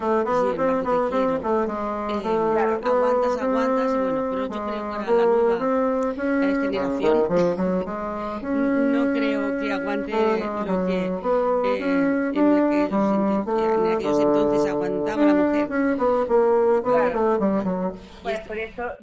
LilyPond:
\new Staff \with { instrumentName = "bassoon" } { \time 4/4 \tempo 4 = 107 a8 b8 c'8 b8 c'8 a8 gis4 | a4 b4 c'2 | gis4 ais4 c'4 cis'4 | cis8 dis8 f8 fis8 gis4 cis'4~ |
cis'2 a8 gis8 fis4 | b4 cis'4 d'4 g4 | a4 d2 d'4 | cis'8 b8 ais4 b8 a8 g8 fis8 | }